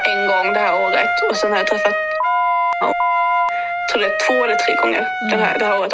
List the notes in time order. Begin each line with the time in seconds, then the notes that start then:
0.00 F#5
0.43 F5
1.33 D#5
2.23 F5
4.02 D#5
4.46 F5
4.93 F#5